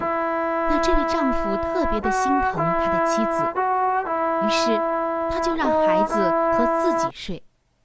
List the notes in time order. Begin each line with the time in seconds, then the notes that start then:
0.00 E4
2.03 F#4
2.57 E4
3.55 F#4
4.06 E4
5.64 D#4
6.09 E4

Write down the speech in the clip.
那这位丈夫特别的心疼他的妻子，于是他就让孩子和自己睡，